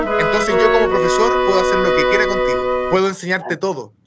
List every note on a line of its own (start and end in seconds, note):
0.00 0.46 G#3
0.00 0.46 B4
0.00 0.85 E5
0.07 0.48 G#4
0.46 0.90 A#3
0.46 2.96 F#4
0.46 0.88 C#5
0.88 2.96 B3
0.88 2.96 B4
0.88 2.96 D#5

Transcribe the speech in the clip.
Entonces yo como profesor puedo hacer lo que quiera contigo, puedo enseñarte todo.